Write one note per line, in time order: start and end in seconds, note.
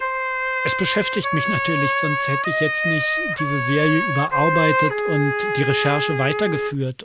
0.00 1.22 C5
1.22 2.43 C#5
2.43 3.35 D#5
3.37 4.29 C#5
4.31 4.90 C5
4.90 6.73 G#4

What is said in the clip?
es beschäftigt mich natürlich, sonst hätte ich jetzt nicht diese Serie überarbeitet und die Recherche weitergeführt.